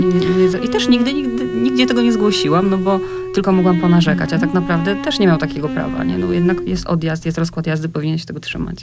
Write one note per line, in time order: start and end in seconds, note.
0.00 0.54 F#4
0.56 1.09 B3
1.09 3.50 F#4
3.52 4.03 D#4
4.03 5.63 C#4
5.63 6.16 C4
6.16 6.70 F4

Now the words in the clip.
Nie, nie, I też nigdy, nigdy, nigdzie tego nie zgłosiłam, no bo tylko mogłam ponarzekać, Mhm. a tak naprawdę też nie miał takiego prawa, nie? No jednak jest odjazd, jest rozkład jazdy, powinien się tego trzymać.